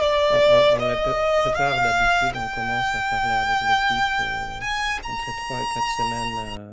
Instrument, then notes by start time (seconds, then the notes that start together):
violin
0.00 D5
0.79 D#5
1.55 F5
2.34 G5
4.60 G#5
5.03 A#5